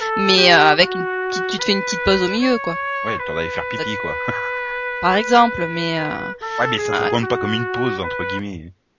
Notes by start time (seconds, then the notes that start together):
0.00 A4
0.36 G4
0.81 F#4
1.58 B4
2.40 C#5
3.19 B4
6.41 A4
6.77 G#4
7.21 F#4
8.02 B4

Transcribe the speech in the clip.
Mais avec une tu te fais une petite pause au milieu, quoi. Ouais, le temps d'aller faire pipi, quoi. Par exemple, mais. Euh, ouais, mais ça ne compte pas comme une pause entre guillemets.